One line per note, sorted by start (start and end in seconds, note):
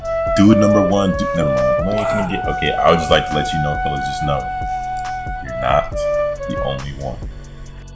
0.00 0.45 E5
0.46 0.92 D5
0.94 1.38 C#5
1.38 1.80 D5
1.80 2.26 E5
2.29 5.45 F#5
5.45 5.91 E5
5.91 6.37 D5
6.37 6.82 C#5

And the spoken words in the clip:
Dude number one. Dude, never mind. I'm not even gonna get. Okay, I would just like to let you know, fellas. Just know, you're not the only one.